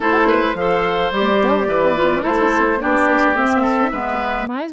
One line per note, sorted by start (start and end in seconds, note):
0.00 0.54 A3
0.00 0.55 E4
0.00 0.27 A4
0.00 0.56 C5
0.27 0.55 B4
0.54 1.10 F3
0.54 1.13 A4
0.54 1.68 C5
0.54 1.12 F5
1.11 1.66 G3
1.11 1.95 G4
1.11 2.25 D5
1.66 2.22 E3
1.66 2.22 B4
1.95 2.21 F4
2.21 2.80 A3
2.21 2.77 E4
2.21 2.78 A4
2.21 2.81 C5
2.79 3.36 B3
2.79 3.35 D4
2.79 3.61 G4
2.79 3.36 D5
3.35 3.91 C4
3.35 3.92 C4
3.35 4.47 E5
3.61 3.89 A4
3.92 4.47 G#3
3.92 4.47 B3
3.92 4.47 B4